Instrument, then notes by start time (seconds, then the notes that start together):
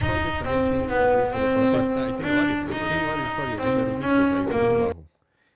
double bass
0.01 D#4
0.44 C4
0.89 B3
1.32 C4
2.23 D4
2.71 D#4
3.58 C4
4.02 C#4
4.51 A#3